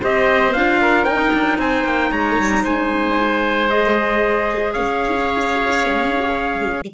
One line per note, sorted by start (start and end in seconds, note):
0.00 0.54 C4
0.00 0.53 G4
0.00 0.79 C5
0.00 0.53 D#5
0.53 1.06 D4
0.53 1.08 F4
0.53 1.04 F5
0.81 1.59 A#4
1.04 1.32 D#4
1.04 3.70 D#4
1.04 1.57 G5
1.33 1.58 D4
1.58 1.84 C4
1.58 2.10 C5
1.58 1.85 G#5
1.84 2.10 A#3
1.84 2.12 G5
2.10 2.37 G#3
2.10 2.63 C#5
2.10 2.64 A#5
2.38 2.64 G3
2.63 4.74 G#3
2.63 4.72 C5
2.63 3.69 G#5
3.69 6.82 G#4
3.69 4.73 D#5
4.72 6.82 C#4
4.72 6.82 C#5
4.72 6.82 F5